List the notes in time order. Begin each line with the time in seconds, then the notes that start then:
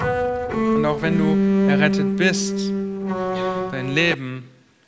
0.00 B3
0.52 A3
1.02 G3
3.08 F#3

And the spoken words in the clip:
Und auch wenn du errettet bist, dein Leben